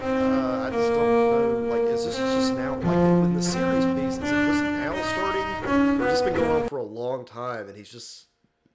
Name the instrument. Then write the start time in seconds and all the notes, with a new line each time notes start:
double bass
0.00 C4
0.71 A#3
2.12 C4
2.83 F3
3.52 C4
4.21 D4
4.93 D#4
5.65 C#4
5.99 B3
6.37 A#3